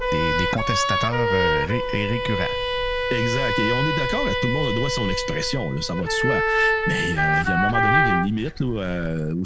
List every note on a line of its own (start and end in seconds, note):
0.00 0.56 B4
0.57 1.11 C#5
1.11 1.67 A#4
1.68 6.03 B4
6.05 7.16 A4
7.16 7.44 G4
7.44 7.72 F#4
7.72 8.28 G4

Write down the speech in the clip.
Des, des contestateurs euh, récurrent. Exact. Et on est d'accord, tout le monde a droit à son expression, ça va de soi. Mais euh, il y a un moment donné, il y a une limite euh, où